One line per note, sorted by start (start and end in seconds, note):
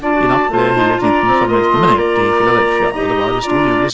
0.00 0.48 D4
0.00 0.12 F4
0.00 0.50 D5
0.00 0.99 A5
0.12 0.49 F#4
0.48 0.73 A3
0.48 2.93 F4
0.48 1.01 C5
0.74 0.99 D#4
0.99 1.24 D4
0.99 1.47 D5
0.99 1.48 A#5
1.27 1.48 C4
1.47 1.71 A#3
1.47 1.96 D#5
1.47 1.98 C6
1.71 1.96 A3
1.96 2.93 A#3
1.96 2.93 D5
1.96 3.90 A#5
2.93 3.42 D#4
2.93 3.42 G4
2.93 3.42 D#5
3.42 3.90 D4
3.42 3.90 F4
3.42 3.90 D5